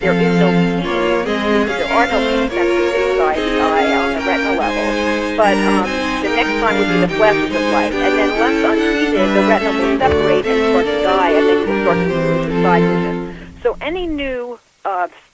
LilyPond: <<
  \new Staff \with { instrumentName = "violin" } { \time 4/4 \tempo 4 = 144 f''2 cis''4 dis''4 | f''2 cis''2 | dis''4 f''4 g''4 gis''4~ | gis''4 ais''4 gis''4 g''4 |
f''4 g''4 gis''4 g''4~ | g''4 fis''4 e''2 | d''4 e''4 d''4 a'4 | ais'4 c''4 a'2 | }
  \new Staff \with { instrumentName = "violin" } { \time 4/4 a'2 f'4 gis'4~ | gis'8 ais'8 c''4 ais'2 | gis'2 ais'4 c''4~ | c''4 ais'4 c''4 ais'4~ |
ais'8 gis'8 g'4 c''4 g'4 | a'2 b'4 a'8 g'8 | fis'4 a'4. g'8 fis'4 | g'2 f'2 | }
  \new Staff \with { instrumentName = "viola" } { \time 4/4 c'2 ais4 c'4 | cis'4 c'4 f'4 fis'4 | dis'4 cis'2 dis'4~ | dis'4 d'4 dis'2 |
d'4 dis'2 d'4 | e'4. d'4. cis'4 | a4 c'4 d'2~ | d'4 c'2. | }
  \new Staff \with { instrumentName = "cello" } { \time 4/4 f2 ais4 gis4 | cis'4 a4 ais2 | c'4 cis'4 ais4 gis4~ | gis4 g4 c'4 ais8 gis8 |
g8 f8 dis4 gis4 b4 | cis'4 d'4 g4 a4 | d4 a4 ais8 c'8 d'4 | g8 f8 e4 f2 | }
>>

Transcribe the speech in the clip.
There is no pain because there are no pain sensors inside the eye on the retina level. But um, the next sign would be the flashes of light, and then left untreated, the retina will separate and start to die, and then you will start to lose your side vision. So any new uh,